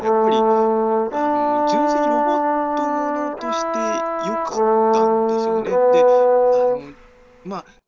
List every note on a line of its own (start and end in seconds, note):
0.00 1.11 A3
1.11 3.37 D4
3.38 4.51 E4
4.52 5.65 A3
5.66 6.79 B3